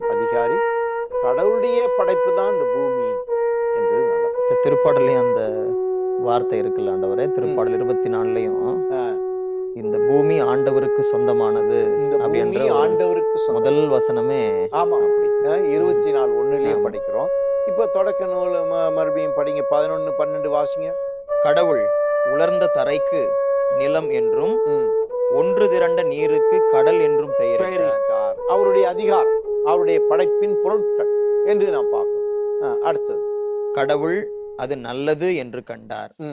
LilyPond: \new Staff \with { instrumentName = "horn" } { \time 4/4 \tempo 4 = 55 ais'4 b'2 ais'4 | b'4 fis'2.~ | fis'4 gis'2~ gis'8 a'8~ | a'4. gis'2 cis''8~ |
cis''2.~ cis''8 d''8~ | d''4 cis''4 a'4 b'4 | a'4 cis''4 b'8 a'8 gis'4~ | gis'1 | }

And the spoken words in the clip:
அதிகாரி கடவுளுடைய படைப்பு தான் இந்த பூமி என்று நல்ல திருப்பாடலையும் அந்த வார்த்தை இருக்குல்ல ஆண்டவரே திருப்பாடல் இருபத்தி நாலுலயும் இந்த பூமி ஆண்டவருக்கு சொந்தமானது இந்த பூமி ஆண்டவருக்கு. முதல் வசனமே ஆமா. அப்படி. இருபத்தி நாலு ஒண்ணுலயே. படிக்கிறோம். இப்ப தொடக்க நூல் மறுபடியும் படிங்க. பதினொன்னு பன்னெண்டு வாசிங்க. கடவுள் உலர்ந்த தரைக்கு நிலம் என்றும். ஒன்று திரண்ட நீருக்கு கடல் என்றும் பெயரிட்டார். பெயரிட்டார். அவருடைய அதிகாரம் அவருடைய படைப்பின் பொருட்கள் என்று நாம் பார்க்கிறோம். அடுத்தது. கடவுள் அது நல்லது என்று கண்டார்.